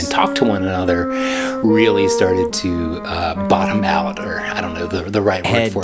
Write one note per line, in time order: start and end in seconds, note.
0.00 0.83 C#4
0.83 1.66 C4
1.66 2.49 A#3
2.49 3.33 G#3
3.34 4.14 G3
4.14 4.97 G#3